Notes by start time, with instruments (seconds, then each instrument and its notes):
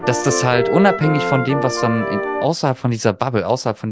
0.00 tuba A#3, trombone D4, horn F4, trumpet D5
0.24 tuba A3, trombone C4
0.49 tuba G3, trombone A#3, horn G4, trumpet E5
0.99 tuba F3, trombone C4, horn A4, trumpet F5
1.47 tuba A#3, trombone D4, horn F4, trumpet D5
1.76 trombone F4
1.98 trombone E4, horn G4
2.23 trombone D4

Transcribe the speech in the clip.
dass das halt unabhängig von dem, was dann in, außerhalb von dieser Bubble, außerhalb von